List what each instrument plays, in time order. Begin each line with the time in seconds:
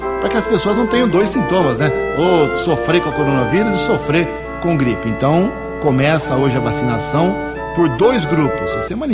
0.00 tuba C4, trombone E4, horn G4, trumpet C5
0.20 tuba A#3
0.43 tuba A3, horn A4
0.67 tuba G3
0.86 tuba F3, trombone F4
1.12 trombone D#4, horn G4
1.32 tuba A#3, trombone D4, horn F4, trumpet D5
1.55 tuba A3, trombone C4
1.77 tuba G3, trombone A#3, horn G4, trumpet E5
2.20 tuba A3, trombone C4, horn F4, trumpet F5
2.67 trombone A#3, tuba A#3, trumpet D5
2.88 trombone D4
3.09 tuba G3, horn A#4, trumpet G5
3.54 tuba D3, horn A4, trumpet F5
4.00 tuba A3, trumpet E5
4.42 trombone C#4
6.22 tuba D3, trombone D4, trumpet F#5
7.11 tuba D4
7.52 tuba C#4, trombone E4, trumpet A5
7.98 tuba D4, trombone D4, trumpet F#5
8.19 tuba F#3, trombone A4, horn D5
8.44 tuba A3, horn C#5, trumpet E5
8.68 trombone G4